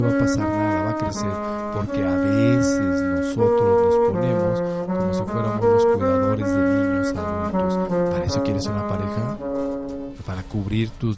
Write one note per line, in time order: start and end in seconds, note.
0.00 0.38 C#4
0.38 1.12 D#4
1.14 1.85 G#3
1.85 3.35 C#4
3.38 4.12 A#3
4.12 4.86 F3
4.86 5.24 F#3
5.26 5.60 G#3
5.60 5.97 A#3
5.98 6.36 C4
6.39 7.14 C#4
7.15 7.51 G#3
7.51 7.88 F#3
7.88 8.26 F3
8.26 8.63 C#3
8.63 9.37 G#3
9.37 10.12 C#3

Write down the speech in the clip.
va a pasar nada, va a crecer, porque a veces nosotros nos ponemos como si fuéramos los cuidadores de niños adultos. ¿Para eso quieres una pareja? para cubrir tus